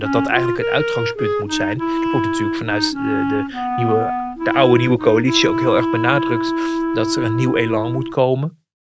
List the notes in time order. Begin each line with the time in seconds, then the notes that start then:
0.00 C#4
0.31 F4
0.58 A#4
1.15 G#4
1.45 D#4
1.76 E4
2.63 D#4
2.91 C#4
3.50 B3
4.36 E4
4.95 D#4
5.24 E4